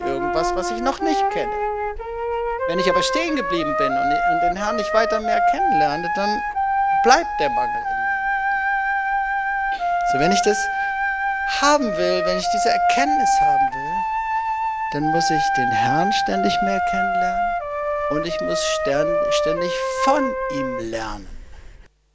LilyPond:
\new Staff \with { instrumentName = "flute" } { \time 4/4 \tempo 4 = 92 f'4. g'8 gis'4 ais'4 | c''4 cis''8 dis''8 f''4 dis''4 | f''8 g''8 gis''4 g''4 gis''4 | g''2. f''4 |
g''2 dis''4 f''4 | g''4 a''2 g''4~ | g''4 f''2 d''4 | dis''4 d''4 c''2 | }